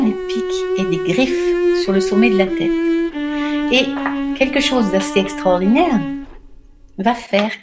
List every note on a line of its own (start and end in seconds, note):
0.00 1.25 F#4
1.26 1.85 F4
1.85 2.47 F#4
2.48 3.11 E4
3.13 3.74 D4
3.74 4.37 C#4
4.39 5.61 D4
5.61 6.24 C#4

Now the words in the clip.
des pics et des griffes sur le sommet de la tête. Et quelque chose d'assez extraordinaire va faire